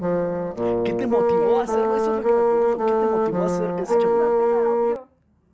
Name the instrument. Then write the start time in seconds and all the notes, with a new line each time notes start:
bassoon
0.00 F3
0.54 A#2
1.09 A#3
1.66 A3
2.22 A#3
2.77 A3
3.31 F3
3.87 A#3